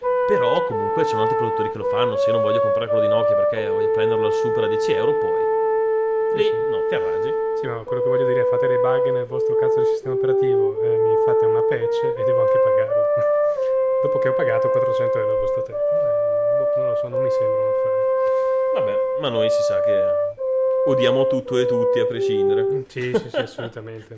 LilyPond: \new Staff \with { instrumentName = "horn" } { \time 4/4 \tempo 4 = 84 b'4 a'4. b'8 cis''4 | d''4 a'2.~ | a'2. b'4~ | b'4 a'4 g'4 a'4~ |
a'8 ais'8 c''4 d''4 c''4~ | c''2 d''2 | c''2. d''4~ | d''8 c''4. b'4 g'4 | }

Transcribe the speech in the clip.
Però comunque ci sono altri produttori che lo fanno. Se io non voglio comprare quello di Nokia perché voglio prenderlo al super a 10 euro, puoi. Sì, sì. no, ti arrangi. Sì, ma quello che voglio dire è fate dei bug nel vostro cazzo di sistema operativo, eh, mi fate una patch e devo anche pagarla. Dopo che ho pagato 400 euro il vostro telefono, eh, boh, non lo so, non mi sembra un affare. Vabbè, ma noi si sa che odiamo tutto e tutti a prescindere. Sì, sì, sì, assolutamente.